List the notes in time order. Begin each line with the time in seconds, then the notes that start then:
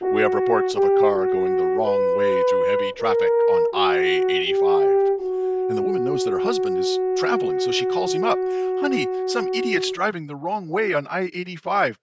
0.01 F#4
0.75 G4
1.12 F#4
1.83 B4
2.99 A#4
3.72 F#4
4.45 G4
5.18 F#4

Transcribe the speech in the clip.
We have reports of a car going the wrong way through heavy traffic on I 85. And the woman knows that her husband is traveling, so she calls him up. Honey, some idiot's driving the wrong way on I 85.